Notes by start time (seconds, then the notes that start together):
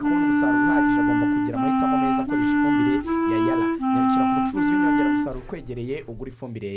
0.00 D4
1.52 C4
2.26 D4
3.04 E4
3.78 C4
4.52 D4